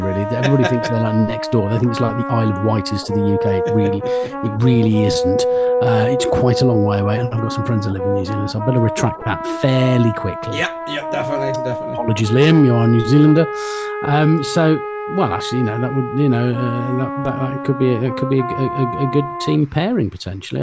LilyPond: \new Staff \with { instrumentName = "trombone" } { \time 4/4 \tempo 4 = 98 dis'2. cis'4~ | cis'4 ais4. b8 cis'8 ais8 | b1 | cis'4 b8 cis'8 dis'4 e'4~ |
e'2 dis'2 | gis'1~ | gis'2. cis'4~ | cis'4. c'8 f'2 | }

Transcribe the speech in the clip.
Really, everybody thinks they're like next door. They think it's like the Isle of Wight is to the UK. It really, it really isn't. Uh, it's quite a long way away, and I've got some friends that live in New Zealand, so I better retract that fairly quickly. Yeah, yeah, definitely, definitely. Apologies, Liam. You are a New Zealander. Um, so. Well, actually, you know that would, you know, uh, that, that that could be that could be a, a, a good team pairing potentially.